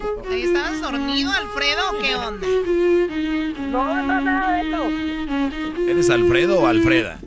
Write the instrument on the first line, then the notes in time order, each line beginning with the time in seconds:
viola
0.00 G#4
0.23 F#4
0.41 F4
0.64 D#4
0.87 C#4
1.35 G#4
2.41 F#4
2.65 F4
3.08 D#4
3.56 C#4
4.41 D#4
5.27 C#4
5.51 D#4
5.75 F4
6.59 E4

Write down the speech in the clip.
Ahí ¿Estabas dormido, Alfredo, o qué onda? No, no, nada de eso. ¿Eres Alfredo o Alfreda?